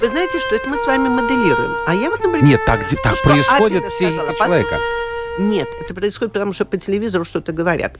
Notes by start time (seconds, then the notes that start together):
0.00 C5
0.73 A#4
2.19 A4
2.94 C5
3.69 A#4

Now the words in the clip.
Вы знаете, что это мы с вами моделируем. А я вот, например... Нет, так, так происходит психика человека. Послушайте. Нет, это происходит потому, что по телевизору что-то говорят.